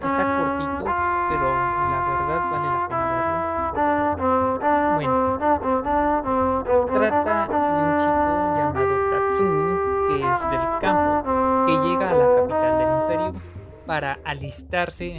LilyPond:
\new Staff \with { instrumentName = "trombone" } { \time 4/4 \tempo 4 = 144 cis'2 f'2~ | f'2. e'4~ | e'4 d'4 c'4 d'4 | c'4 d'8 c'8 d'4 c'4 |
b8 c'8 d'8 e'8 d'2~ | d'4 g'2.~ | g'8 f'8 e'4 d'4 c'4~ | c'4 b4 dis'2 | }